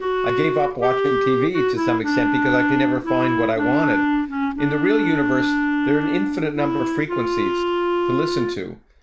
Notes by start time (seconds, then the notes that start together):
0.00 F#4
0.79 G4
1.51 F#4
1.75 E4
2.01 D4
3.03 E4
3.55 D4
4.28 C#4
4.55 D4
6.54 E4
7.07 F4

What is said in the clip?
I gave up watching TV to some extent because I could never find what I wanted. In the real universe, there are an infinite number of frequencies to listen to.